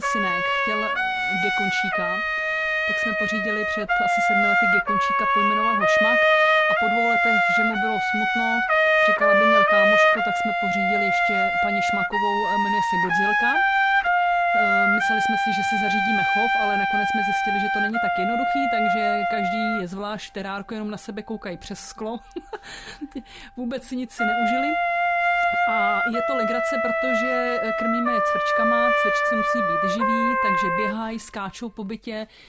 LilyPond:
\new Staff \with { instrumentName = "trumpet" } { \time 4/4 \tempo 4 = 62 cis''4 fis''4 dis''2 | f''4 cis''4 dis''4 f''4 | fis''4 dis''8 d''8 dis''8 f''4.~ | f''8 ais''4 gis''8 g''8 f''4 g''8~ |
g''2~ g''8 f''4.~ | f''8 g''2.~ g''8~ | g''4 f''2 e''4~ | e''4 d''2 c''4 | }